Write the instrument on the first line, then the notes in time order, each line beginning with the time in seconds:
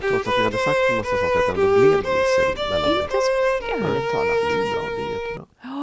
violin
0.01 G4
0.25 B4
0.51 C5
1.03 B4
1.55 G4
2.03 C5
2.56 D5
3.09 C5
3.60 A#4